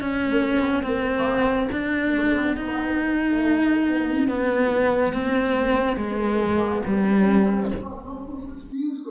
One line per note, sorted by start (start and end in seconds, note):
0.00 0.83 C#4
0.83 1.68 C4
1.71 2.56 D4
2.56 4.27 D#4
4.27 5.13 B3
5.13 5.96 C4
5.96 6.82 G#3
6.85 7.71 G3